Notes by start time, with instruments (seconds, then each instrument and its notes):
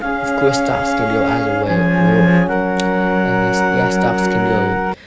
0.00 cello C#4, horn C#4, flute G#4, clarinet F5
1.66 cello F3, clarinet G#5
2.47 cello F#3, flute A#4, clarinet F#5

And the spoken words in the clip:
Of course, stocks can go either way or uh, yeah, stocks can go